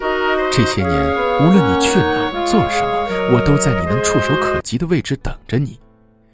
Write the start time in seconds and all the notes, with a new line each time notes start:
0.00 D#4 F#4 A#4 D#5
0.37 C5
0.75 C#4 C#5 F5
0.81 G#4
1.15 B3
1.51 A#3 C#4 F#5
1.91 D#4
2.31 G#3 F4 F5
2.68 G#4
3.05 F#3 A#4 D#5
3.84 G#3 G#4 C5
4.23 F#4